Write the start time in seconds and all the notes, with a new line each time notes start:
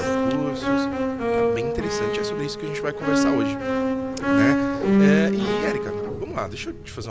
0.00 C4
0.61 C#4
0.91 C4
1.19 A#3
1.79 G#3
3.00 C#4
3.60 C4
4.21 C#4
4.83 G3
5.45 G#3